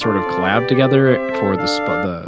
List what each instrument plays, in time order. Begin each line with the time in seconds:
0.00 tuba D4, trombone F4, horn A4, trumpet D5
0.25 tuba C4
0.51 tuba B3, horn G4, trombone G4
1.03 tuba C4, horn C5, trumpet E5
1.31 trombone A4
1.55 tuba D4, horn D5, trumpet F5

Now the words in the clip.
sort of collab together for the sp- the